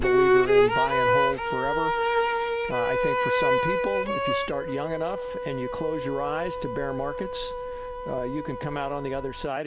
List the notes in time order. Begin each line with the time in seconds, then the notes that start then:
0.02 F#4
0.46 G#4
0.68 A#4
0.88 B4
1.37 A#4
2.70 B4
4.06 C#5
4.51 B4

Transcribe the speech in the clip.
believer in buy and hold forever. Uh, I think for some people, if you start young enough and you close your eyes to bear markets, uh, you can come out on the other side